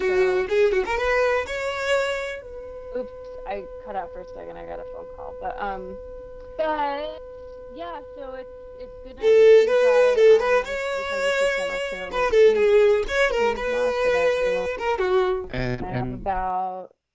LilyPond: \new Staff \with { instrumentName = "violin" } { \time 4/4 \tempo 4 = 124 fis'4 gis'8 fis'16 ais'16 b'4 cis''4~ | cis''4 b'2.~ | b'1~ | b'1~ |
b'2. a'4 | b'4 a'8 b'8 cis''2~ | cis''4 b'8 a'8 gis'4 cis''8 ais'8 | b'2~ b'8 ais'8 fis'4 | }